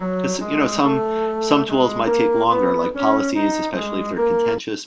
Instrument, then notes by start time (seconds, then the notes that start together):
bassoon
0.00 F#3
0.39 G#3
0.83 A3
1.68 G#3
2.05 A#3
2.49 B3
2.94 C#4
3.33 D#4
3.74 G#3
4.16 A#3